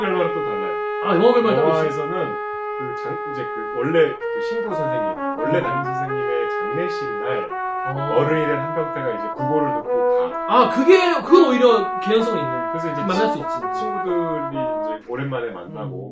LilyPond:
\new Staff \with { instrumentName = "trombone" } { \time 4/4 \tempo 4 = 128 gis'1~ | gis'1~ | gis'4 ais'4 dis'4 cis'8 dis'8 | f'8 fis'8 gis'2. |
fis'4 e'2. | d'4 b4 e'2 | cis'4 fis'4 e'2 | d'8 e'8 fis'4 e'4 dis'4 | }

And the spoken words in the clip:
결말은 또 달라요. 아 영화 결말 따로 있어. 영화에서는 그 장, 이제 그 원래 그 신구 선생님, 원래 음. 담임 선생님의 장례식 날 어. 어른이 된한 병태가 이제 부고를 듣고 가. 아 그게 그건 오히려 개연성은 있네. 그래서 이제 만날 수 있지. 친구들이 이제 오랜만에 만나고